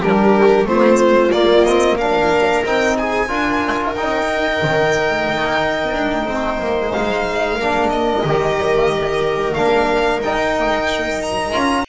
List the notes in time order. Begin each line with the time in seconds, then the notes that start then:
0.00 G3 D4 G4 A#4
0.64 A3 C4 F4 C5
1.31 A#3 D5
1.64 C4 D#5
1.96 D4 A#4 F5
2.65 C4 D#4 G5
2.96 G#4 G#5
3.28 D4 F4 A#4
3.95 D#4 G5
4.62 D#3
5.28 D#4
5.93 D4
6.26 C4 C5
6.59 A#3
6.91 G#3 F5
7.56 A#3 D4 A#4
7.89 D#5
8.24 D#3 G4
9.53 A#3 D4 F5
10.20 D#4 G5
11.21 A#5
11.52 C#4 F4